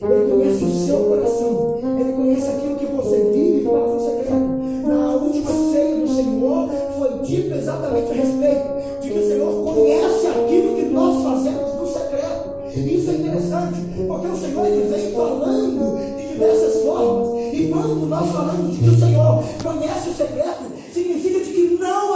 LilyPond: \new Staff \with { instrumentName = "tuba" } { \time 4/4 \tempo 4 = 99 gis8 g8 f8 gis8 ais4 c'4 | cis'4 gis4 ais4 c'4 | d'4 dis'4 c'4 cis'4 | cis4 ais8 c'8 cis'4 gis4 |
a4 ais4 c'4 cis'4~ | cis'4 cis8 dis8 f4 fis4 | gis4 ais8 c'8 cis'4 a4 | ais4 dis4 f4 ais,4 | }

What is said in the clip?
Ele conhece o seu coração. Ele conhece aquilo que você vive e faz no secreto. Na última ceia do Senhor foi dito exatamente a respeito de que o Senhor conhece aquilo que nós fazemos no secreto. Isso é interessante Porque o Senhor ele vem falando de diversas formas. E quando nós falamos de que o Senhor conhece o secreto, significa de que não